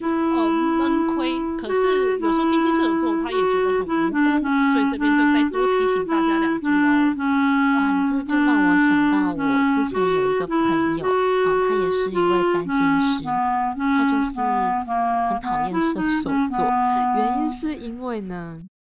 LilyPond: \new Staff \with { instrumentName = "clarinet" } { \time 4/4 \tempo 4 = 109 e'2. fis'4 | e'2 fis'4 e'8 d'8 | cis'4 d'4 fis'4 e'4 | d'4 cis'2 d'4~ |
d'4 cis'4 fis'4 e'4 | fis'2 f'4 cis'4 | b4 cis'4 b4 ais4 | b8 e'8 dis'8 cis'8 b2 | }